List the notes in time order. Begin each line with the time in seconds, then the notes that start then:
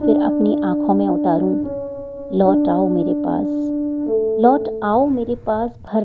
0.00 D4
1.63 C#4
2.44 D4
4.06 A3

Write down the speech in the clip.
फिर अपनी आँखों में उतारूं। लौट आओ मेरे पास, लौट आओ मेरे पास, भर